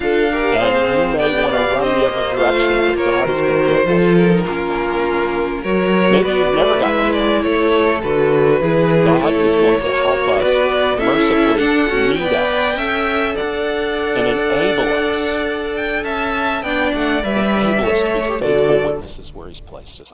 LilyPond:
<<
  \new Staff \with { instrumentName = "violin" } { \time 4/4 \tempo 4 = 101 f''2 g''8 f''8 dis''4 | f''4 cis''8 c''4. ais'4~ | ais'4. cis''4 d''4 e''8 | d''8 cis''4 b'2 cis''8~ |
cis''4. d''4 e''4 fis''8~ | fis''8 g''2 fis''4.~ | fis''2~ fis''8 g''8 a''4 | g''8 fis''8 e''2 d''4 | }
  \new Staff \with { instrumentName = "violin" } { \time 4/4 a'8 ais'8 c''4 d''4 c''4~ | c''4 ais'4. a'4 f'8~ | f'4. ais'4 b'4.~ | b'8 a'2 gis'4 a'8~ |
a'8 cis''4 b'4 a'4.~ | a'8 d''4 e''4 d''4.~ | d''2. e''4 | d''2 cis''4 a'4 | }
  \new Staff \with { instrumentName = "viola" } { \time 4/4 f'8 g'8 gis'4 g'2 | f'4. fis'4 f'8. dis'16 cis'8~ | cis'4. fis'2 e'8~ | e'4. fis'4 e'4.~ |
e'8 fis'2 e'4 d'8 | fis'8 b'4 a'2~ a'8~ | a'1 | d'4 b'4 a'8. g'16 fis'4 | }
  \new Staff \with { instrumentName = "cello" } { \time 4/4 d'4 c'4 b4 c'8 ais8 | a4 ais8 dis4 f4 ais8~ | ais4. fis4 b8 a8 gis8~ | gis8 a4 d4 e4 a8~ |
a8 ais4 b4 cis'4 d'8 | cis'8 b4 cis'4 d'4.~ | d'2. cis'4 | b8 a8 g4 a4 d4 | }
>>